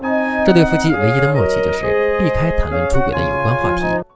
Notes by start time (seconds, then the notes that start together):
0.00 C4 D#4 D#5 G#5
0.46 F#5
0.89 C#4 G#4 C#5 F5
1.34 F#3 A#4 D#5
1.80 G#3 G#4 C5
2.69 C#4 C#5 F5
2.92 F#4 F#5
3.12 C#3 F4 G#5
3.61 F3
3.81 D#4 C5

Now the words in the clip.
这对夫妻唯一的默契就是避开谈论出轨的有关话题。